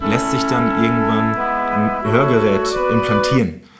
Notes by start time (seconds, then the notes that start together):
0.00 A3 C#4 E4 A4
1.34 G#3 B3 B4
2.02 A3 F#4 C#5
2.70 B3 B4 D5